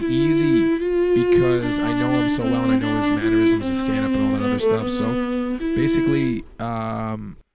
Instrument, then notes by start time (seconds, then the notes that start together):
viola
0.00 E4
0.80 F4
1.61 D4
2.40 C4
2.80 D4
3.21 E4
3.60 C4
4.39 B3
4.59 A3
4.79 B3
5.60 E4